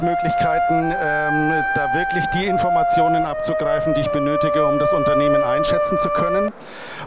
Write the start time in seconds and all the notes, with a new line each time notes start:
0.00 F5
0.81 G5
2.45 F5
3.27 D#5
4.05 D5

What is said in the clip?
Möglichkeiten, Möglichkeiten, ähm, da wirklich die Informationen abzugreifen, die ich benötige, um das Unternehmen einschätzen zu können.